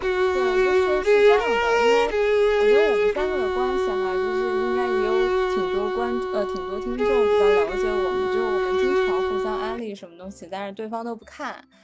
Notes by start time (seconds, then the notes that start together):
0.02 F#4
1.04 G#4
1.39 A#4
2.10 G#4
3.15 F#4
6.97 G#4
7.68 F#4